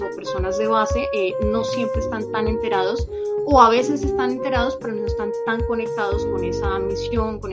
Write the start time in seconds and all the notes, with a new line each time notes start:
0.00 A#4
0.24 C5
0.43 C#5
1.30 C5
2.19 A#4
3.07 G#4
3.52 A#4
3.74 G#4
3.96 G4
4.36 C5
4.81 A#4